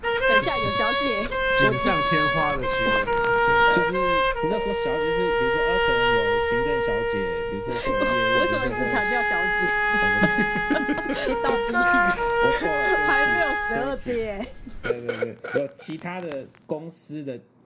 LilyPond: \new Staff \with { instrumentName = "oboe" } { \time 4/4 \tempo 4 = 138 ais'8 c''8 cis''2 c''4 | cis''2 c''4 ais'4~ | ais'4 c''4 ais'2~ | ais'1~ |
ais'2 c''2 | gis'1~ | gis'2 ais'4 f'4 | ais'4 gis'2. | }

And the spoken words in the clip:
等一下有小姐，锦上添花的行为，对，就是不是要说小姐，是比如说啊，可能有行政小姐，比如说会有业务， 为什么一直强调小姐？我不到底我错了，还没有十二。点，对不起对对对，有其他的公司的